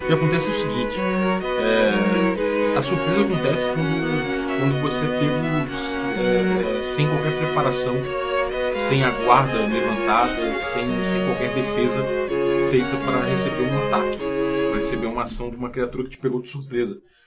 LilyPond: <<
  \new Staff \with { instrumentName = "violin" } { \time 4/4 \tempo 4 = 127 b'2 cis''4 dis''4 | cis''4 b'4 cis''4 dis''4 | fis''4. e''8 dis''4. e''8 | fis''2 dis''2~ |
dis''4 cis''4 dis''8 f''8 fis''8 dis''8 | gis''4. fis''8 f''4 dis''4~ | dis''2 cis''4 fis''8 f''8 | dis''2 cis''2 | }
  \new Staff \with { instrumentName = "violin" } { \time 4/4 fis'4 gis'8 b'4 ais'8 b'4 | ais'4 gis'4 fis'2~ | fis'1~ | fis'4 ais'4 b'2~ |
b'4 cis''4 b'4 cis''4 | dis''8 c''8 cis''8 dis''8. gis'16 cis''4.~ | cis''4 c''4 gis'4 cis''4~ | cis''4 c''4 gis'2 | }
  \new Staff \with { instrumentName = "viola" } { \time 4/4 dis'2 fis'2~ | fis'8 e'8 dis'4 cis'4 b4 | cis'8 b8 cis'4 b2 | cis'4 fis'2.~ |
fis'2.~ fis'8 dis'8 | gis'8 fis'8 f'8 dis'8 f'16 fis'16 gis'8 ais'4 | gis'4. fis'8 f'4 cis'4 | ais'4 gis'8 fis'8 e'2 | }
  \new Staff \with { instrumentName = "cello" } { \time 4/4 b8 ais8 gis4 fis4 b4 | fis4 gis4 ais4 b4 | ais2 b2 | ais4 fis4 b2~ |
b4 ais4 b8 gis8 ais4 | c'8 gis8 ais8 c'8 cis'8 ais8 fis4 | gis2 cis4 ais8 gis8 | fis8 dis8 gis4 cis2 | }
>>